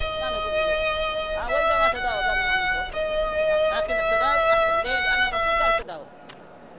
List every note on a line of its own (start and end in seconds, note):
0.00 1.43 D#5
1.48 1.94 E5
1.94 2.91 F#5
2.93 3.88 D#5
3.88 4.84 E5
4.84 5.31 F#5
5.31 5.80 E5